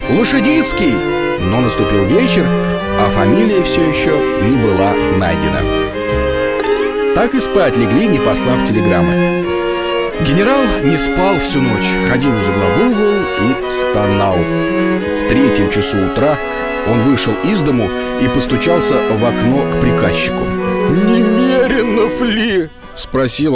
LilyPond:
<<
  \new Staff \with { instrumentName = "violin" } { \time 4/4 \tempo 4 = 86 g''4 f''4 dis''4 d''4~ | d''4 c''4. ais'4 dis''8~ | dis''8 c''4 gis'4 dis''4.~ | dis''8 gis''4 cis''4 dis''4 f''8~ |
f''8 fis''4 f''4 fis''4 dis''8~ | dis''8 cis''4 b'4 e''4.~ | e''4. dis''4 e''4 dis''8 | cis''4. b'8 cis''4 b'4 | }
  \new Staff \with { instrumentName = "violin" } { \time 4/4 c''4. b'8 c''2 | b'4 g'2 gis'8 ais'8 | g'8 gis'2 g'4 gis'8 | ais'8 c''4 ais'4 gis'4.~ |
gis'8 ais'4 b'4 cis''4 b'8 | ais'8 gis'2.~ gis'8~ | gis'8 fis'2 gis'4 dis'8 | gis'4 fis'2. | }
  \new Staff \with { instrumentName = "viola" } { \time 4/4 dis'4 f'4 g'4 gis'4 | g'8 f'8 dis'4. d'4 dis'8~ | dis'2. cis'8 c'8~ | c'8 f'2 dis'4 cis'8~ |
cis'4. gis'4 fis'4.~ | fis'8 e'4 dis'4 cis'4.~ | cis'4. b2~ b8~ | b4. ais16 gis16 ais4 dis'4 | }
  \new Staff \with { instrumentName = "cello" } { \time 4/4 c4 d4 dis4 f4 | g4 c4 c'8 ais8 gis8 g8 | dis8 gis8 ais8 c'8 cis'8 c'8 ais8 gis8 | g8 f4 ais4 c'4 cis'8~ |
cis'8 fis4 gis4 ais4 b8~ | b8 e8 fis8 gis4 cis'4 b8~ | b8 ais4 b4 gis4 fis8 | e4 fis2 b,4 | }
>>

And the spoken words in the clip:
Лошадицкий!» Но наступил вечер, а фамилия все еще не была найдена Так и спать легли, не послав телеграммы Генерал не спал всю ночь, ходил из угла в угол и стонал. В третьем часу утра он вышел из дому и постучался в окно к приказчику. «Немеренов ли?»— спросил